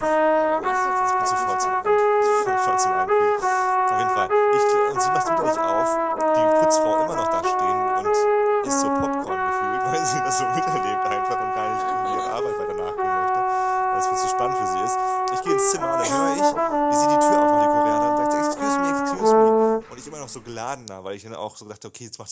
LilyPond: \new Staff \with { instrumentName = "trombone" } { \time 4/4 \tempo 4 = 97 dis'4 fis'2 gis'4 | fis'4 gis'8 fis'4. gis'4 | fis'8 e'16 dis'16 e'4 dis'4. e'8 | fis'4 gis'4 cis'4 fis'4~ |
fis'1 | gis'4 fis'2.~ | fis'4 g'8 e'8 cis'8 d'16 e'16 d'4~ | d'2 cis'4 a4 | }